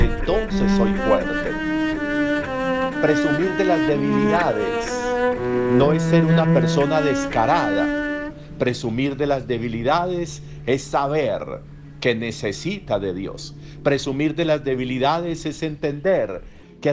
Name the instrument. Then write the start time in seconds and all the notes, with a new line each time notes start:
cello
0.00 A#3
0.24 A3
0.50 G3
0.97 C4
1.22 D4
1.47 D#4
1.95 D4
2.45 C4
2.92 D4
3.43 D#4
3.92 G#3
4.41 A#3
4.88 B3
5.36 B2
5.83 E3
6.82 C#4
7.33 D4
8.29 D3